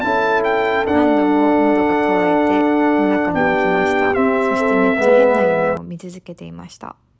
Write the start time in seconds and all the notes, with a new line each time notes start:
0.00 C#4 E4 A4 A5
0.44 G5
0.87 D4 F#5
3.34 B3 G4 G5
4.13 C4 E5
4.57 A4
4.97 G#3 B3 B4